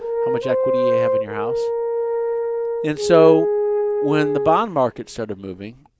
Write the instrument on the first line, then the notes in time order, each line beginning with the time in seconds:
horn
0.00 A#4
0.42 C5
1.27 A#4
2.95 G#4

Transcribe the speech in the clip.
how much equity you have in your house. And so, when the bond market started moving,